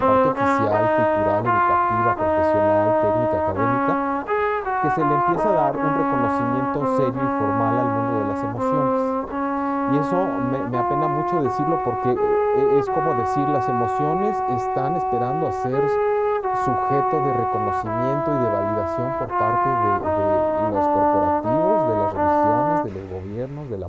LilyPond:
\new Staff \with { instrumentName = "trombone" } { \time 4/4 \tempo 4 = 84 c'8 cis'8 dis'4 f'4 dis'4~ | dis'4 cis'4 gis'8 fis'8 f'8 dis'8 | cis'4. c'8 cis'2 | c'4 cis'2 f'4 |
fis'4 gis'4 fis'2~ | fis'2 gis'4 fis'4~ | fis'4 e'2 f'4 | dis'4 d'4 dis'4 d'4 | }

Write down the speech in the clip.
parte oficial, cultural, educativa, profesional, técnica, académica, que se le empieza a dar un reconocimiento serio y formal al mundo de las emociones. Y eso me, apena mucho decirlo porque eh, es como decir, las emociones están esperando a ser sujeto de reconocimiento y de validación por parte de, los corporativos, de las religiones, de los gobiernos, de la